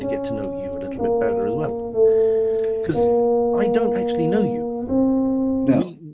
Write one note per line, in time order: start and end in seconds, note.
0.00 0.97 C#4
0.99 1.93 A#3
1.93 2.89 A3
2.94 4.87 A#3
4.88 5.82 C4